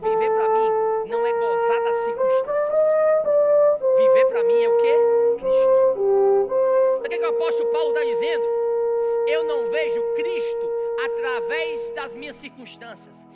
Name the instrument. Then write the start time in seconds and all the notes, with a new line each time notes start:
horn
0.02 A4
1.09 A#4
2.17 C5
2.46 D5
2.70 D#5
3.24 D5
3.81 C5
4.31 A#4
5.41 C5
5.95 G4
6.48 C5
7.00 A#4